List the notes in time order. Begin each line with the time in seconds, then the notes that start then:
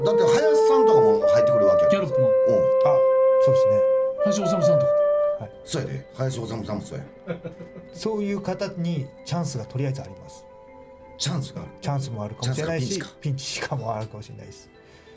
0.00 A#4
0.40 A4
1.20 D5
2.09 C5
4.17 D5
4.40 E5
4.61 D5
5.40 C5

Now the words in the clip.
だって林さんとかも入ってくるわけやから。ギャロップの。うん。あそうですね。林修さんとか。そうやで。林修さんもそうや。そういう方にチャンスがとりあえずあります。チャンスがある。チャンスもあるかもしれないしピンチしかもあるかもしれないです